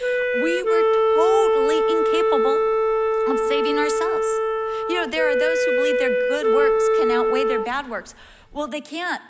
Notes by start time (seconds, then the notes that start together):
0.00 B4
0.63 A4
5.15 B4
6.41 A4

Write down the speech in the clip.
We were totally incapable of saving ourselves. You know, there are those who believe their good works can outweigh their bad works. Well, they can't.